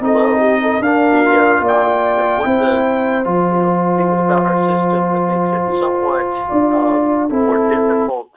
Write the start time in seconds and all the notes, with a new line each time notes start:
0.00 C4 D#4 A4 D#5
0.39 G4
0.61 A4
0.79 D4 A#4 F5
1.25 F4
1.60 A#3 D5
1.67 G5
2.43 C4 E4 C5
3.23 F3 F4 A5
5.67 F4
6.48 D4 D5
7.29 C4 E4 A4